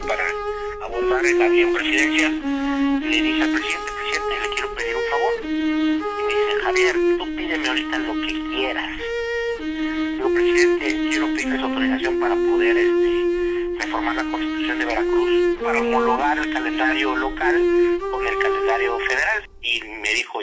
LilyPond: \new Staff \with { instrumentName = "viola" } { \time 4/4 \tempo 4 = 100 gis'4. fis'8 f'4 dis'4 | cis'4 dis'4 gis'2 | ais'4 dis'4 gis'4 fis'8 f'8 | dis'2. ais'4 |
dis'4 f'4 dis'4 c'4 | f'2. dis'4~ | dis'4 f'4 ais4 dis'4~ | dis'4 f'4 g'2 | }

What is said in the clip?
para abordar el avión presidencial, le dije al presidente, presidente, le quiero pedir un favor. Y me dice, Javier, tú pídeme ahorita lo que quieras. digo, presidente, quiero pedirles autorización para poder este, reformar la constitución de Veracruz, para homologar el calendario local con el calendario federal y me dijo,